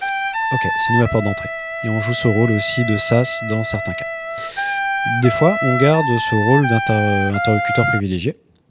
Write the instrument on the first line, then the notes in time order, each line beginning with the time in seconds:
trumpet
0.00 G5
0.34 A5
1.04 E5
4.55 G5
5.23 E5
5.92 A5
6.62 G5
7.33 F5